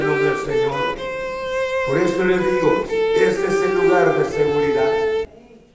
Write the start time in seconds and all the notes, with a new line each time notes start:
0.00 G4
0.49 A4
0.72 B4
0.97 C5
2.37 B4
2.89 A4
3.35 G4
4.31 A4